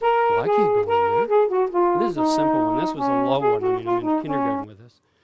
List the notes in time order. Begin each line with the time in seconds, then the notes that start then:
0.01 A#4
0.43 G#4
0.86 A#4
1.27 G#4
1.48 F#4
1.70 F4
2.13 D#4
2.95 C#4
3.39 G#4
3.58 F#4
3.82 F4
4.01 D#4
4.24 C#4